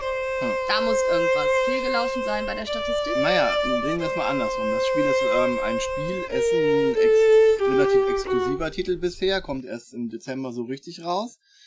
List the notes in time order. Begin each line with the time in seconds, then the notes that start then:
0.00 C5
2.66 D5
3.98 C5
6.30 A#4
6.95 A4
7.59 G4
8.27 F#4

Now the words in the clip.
Hm. Da muss irgendwas fehlgelaufen sein bei der Statistik. Naja, drehen wir es mal andersrum. Das Spiel ist ähm, ein Spiel, Essen ex relativ exklusiver Titel bisher, kommt erst im Dezember so richtig raus.